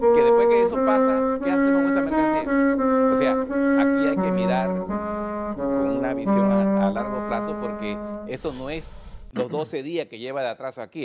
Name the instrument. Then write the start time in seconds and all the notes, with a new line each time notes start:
bassoon
0.00 A#3
0.73 C4
1.39 C#4
2.09 D#4
2.45 C#4
2.76 C4
3.48 C#4
4.15 F#3
4.88 G#3
5.55 C#3
6.24 G3
6.93 G#3